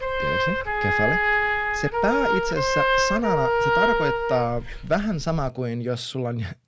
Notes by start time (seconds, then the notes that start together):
0.00 C5
0.65 G#4
1.92 A#4
2.55 C5
3.22 A#4